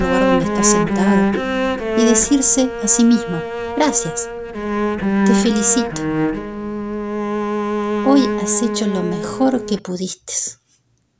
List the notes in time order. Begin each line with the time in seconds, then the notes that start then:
0.00 C4
0.42 G#3
0.89 G3
1.36 C4
1.79 A3
2.24 A#3
4.53 G#3
5.01 G3
5.46 A#3
5.91 D#3
6.33 G#3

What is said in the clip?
lugar donde está sentado, y decirse a sí mismo, gracias, te felicito. Hoy has hecho lo mejor que pudiste.